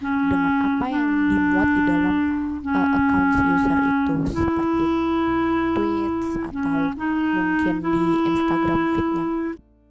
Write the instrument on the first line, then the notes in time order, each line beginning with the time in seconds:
clarinet
0.00 C#4
0.89 D4
2.61 C#4
4.32 E4
6.50 C#4
6.96 D#4
7.80 E4